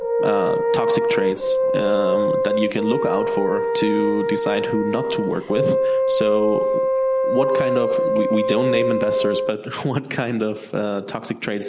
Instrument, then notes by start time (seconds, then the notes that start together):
horn
0.00 A#4
1.39 C5
2.75 A#4
5.48 C5